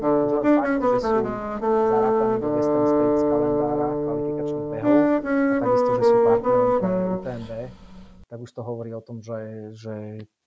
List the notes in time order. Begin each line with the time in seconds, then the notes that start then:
0.00 D3
0.42 D4
0.62 C#4
0.80 B3
1.02 A3
1.22 G#3
1.60 A3
2.39 D3
4.81 D4
5.23 C#4
5.62 B3
5.99 A#3
6.43 B3
6.80 F#3